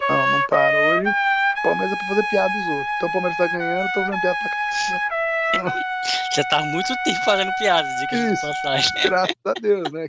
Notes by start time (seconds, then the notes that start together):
0.00 C#5
0.51 D#5
1.04 G5
1.55 G#5
3.59 F#5
4.11 G#5
5.10 E5
5.65 F#5